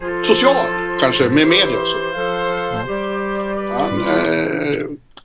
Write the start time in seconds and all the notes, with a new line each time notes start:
0.00 F3 F4 A4 C5
1.42 E3 G4 C5
2.12 F3 A4 F5
2.85 G3 G4 D5
3.56 B4
3.92 F4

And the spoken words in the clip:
social kanske, med media så. Ja. Han, eh,